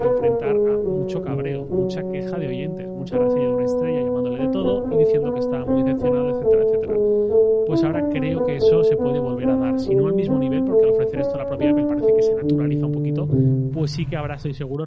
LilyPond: \new Staff \with { instrumentName = "tuba" } { \time 4/4 \tempo 4 = 140 b8 ais8 gis4 fis4 cis4 | fis2.~ fis16 b8.~ | b2~ b16 c'8 b8 c'16 a8~ | a16 b4 c'8. b4 a4 |
gis4 a4 e'8 d'8 c'8 b8 | a4 b4 c'4 g4 | c'4 a4 cis'4 d'4 | a4 d2 c4 | }